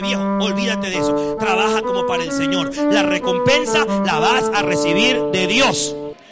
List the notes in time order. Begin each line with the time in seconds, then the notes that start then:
0.00 G3
0.92 D3
1.36 A3
1.81 B3
2.25 C#4
2.76 D4
3.20 B3
3.64 A3
3.86 G3
4.10 A3
4.54 D3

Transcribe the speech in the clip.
viejo. Olvídate de eso. Trabaja como para el Señor. La recompensa la vas a recibir de Dios.